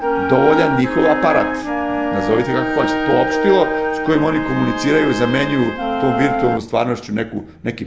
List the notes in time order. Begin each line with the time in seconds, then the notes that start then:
0.00 A#3 C#4 A#4 G5
0.81 C4 D#4 G#4 G#5
1.62 A#3 D4 A#4
2.46 D#4 G5
3.28 D#3
4.09 G#3 C5 G#5
5.76 A3 C4 F5